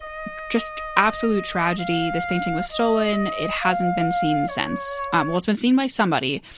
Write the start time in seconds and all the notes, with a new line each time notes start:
0.00 D#5
1.78 F5
2.69 D#5
3.59 F5
4.48 C#5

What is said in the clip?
just absolute tragedy. This painting was stolen. It hasn't been seen since. Um, well, it's been seen by somebody,